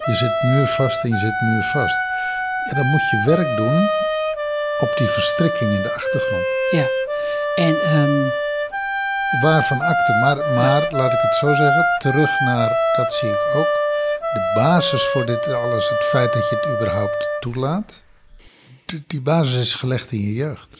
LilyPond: \new Staff \with { instrumentName = "clarinet" } { \time 4/4 \tempo 4 = 110 e''2 fis''2~ | fis''4 g''4 dis''2 | d''2. c''4~ | c''4 d''2. |
g''2 f''4 d''4 | e''4 f''4 g''4 e''4 | d''2 e''4 cis''4 | d''1 | }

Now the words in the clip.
Je zit muurvast en je zit muurvast. Ja, dan moet je werk doen op die verstrikking in de achtergrond. Ja. En ehm, Waarvan akte, maar, maar laat ik het zo zeggen, terug naar, dat zie ik ook, de basis voor dit alles, het feit dat je het überhaupt toelaat, die, die basis is gelegd in je jeugd.